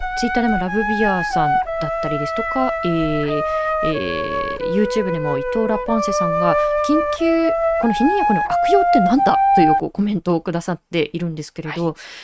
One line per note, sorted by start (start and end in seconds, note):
0.00 0.64 F#5
0.65 1.30 G#5
1.30 1.63 F#5
1.65 3.27 E5
3.27 3.92 D#5
3.92 4.58 C#5
4.58 5.86 B4
5.86 7.17 D5
7.18 7.82 E5
7.82 8.47 G#5
8.48 9.13 F5
9.16 9.80 G5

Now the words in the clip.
ツイッターでもラブビアさんだったりですとか、えー えー YouTube でも伊藤ラパンセさんが緊急この避妊薬の悪用ってなんだというこうコメントをくださっているんですけれど、